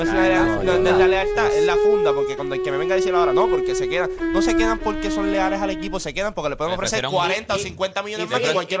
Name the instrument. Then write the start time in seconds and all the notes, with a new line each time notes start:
viola
0.00 E4
0.61 F#4
1.18 G#4
2.37 F#4
4.18 E4
4.79 D#4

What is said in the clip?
es, la, Cae la leal- no, funda. no es la lealtad, es- la funda, porque cuando el que me venga a decir ahora, no, porque se quedan, no se quedan porque son leales al equipo, se quedan porque le pueden ofrecer ofrecieron 40 o y- 50 millones y más que fíjate, cualquier